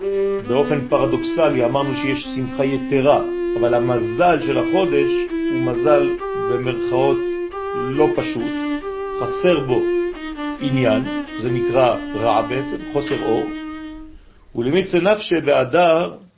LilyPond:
\new Staff \with { instrumentName = "viola" } { \time 4/4 \tempo 4 = 136 g4 b4 e'2 | d'4 c'2 f'4~ | f'2 e'4 f'4 | e'4 f'4 g'4 f'4~ |
f'4 g'4 f'8 dis'8 d'4 | g'2 f'4 dis'8 d'8 | c'4 d'8 dis'8 f'4 d'4~ | d'4 dis'2. | }